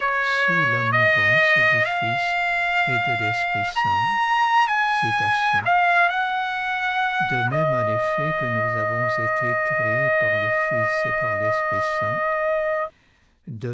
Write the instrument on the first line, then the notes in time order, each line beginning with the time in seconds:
trumpet
0.00 C#5
0.92 D#5
1.85 F5
3.75 A#5
4.67 G#5
5.65 F5
6.09 F#5
7.51 D#5